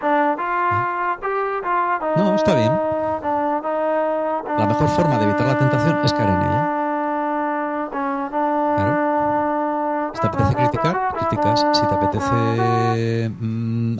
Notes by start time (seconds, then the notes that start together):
0.01 D4
0.37 F4
1.22 G4
1.63 F4
2.01 D#4
3.22 D4
3.62 D#4
4.46 D4
7.92 C#4
8.31 D4
10.14 E4
10.33 C#4
10.53 D4
10.75 E4
10.93 F#4
11.14 E4
11.35 D4
12.18 C#4
12.57 F#4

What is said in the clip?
¿Eh? No, está bien. La mejor forma de evitar la tentación es caer en ella. Claro. Si te apetece criticar, criticas. Si te apetece mm,